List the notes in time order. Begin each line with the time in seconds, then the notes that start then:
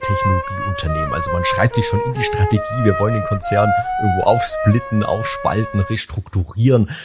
0.00 C5
0.42 C#5
0.85 D#5
1.06 C#5
1.26 C5
1.70 A#4
2.15 G#4
2.54 D#5
3.42 F5
3.82 F#5
4.26 F5
4.49 D#5
4.70 C#5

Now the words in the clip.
Technologieunternehmen. Also man schreibt sich schon in die Strategie, wir wollen den Konzern irgendwo aufsplitten, aufspalten, restrukturieren.